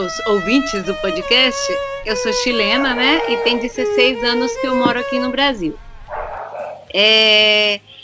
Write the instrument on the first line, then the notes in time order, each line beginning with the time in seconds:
violin
0.00 E5
0.84 D#5
1.21 C#5
2.07 B4
2.49 C#5
2.88 A#4
3.75 G#4
4.14 A#4
4.55 C5
4.96 C#5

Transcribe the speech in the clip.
os ouvintes do podcast, eu sou chilena, né? E tem 16 anos que eu moro aqui no Brasil. É,